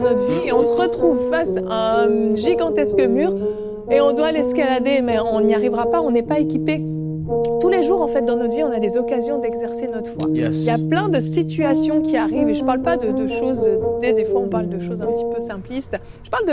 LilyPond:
\new Staff \with { instrumentName = "tuba" } { \time 4/4 \tempo 4 = 124 b4 ais4 b4 fis4 | gis4 ais8 gis8 g4 gis4 | ais4 b4. ais8 gis4 | ais4 dis2 ais4~ |
ais1~ | ais4 dis2. | dis'4. d'8 c'8 b8 c'8 ais8 | a8 ais8 a8 g8 f4 ais4 | }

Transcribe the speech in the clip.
notre vie Mm, et on mm, se retrouve face à un gigantesque mur et on doit l'escalader, mais on n'y arrivera pas, on n'est pas équipé. Tous les jours, en fait, dans notre vie, on a des occasions d'exercer notre foi. Yes. Il y a plein de situations qui arrivent, et je ne parle pas de, de choses, des, des fois on parle de choses un petit peu simplistes, je parle de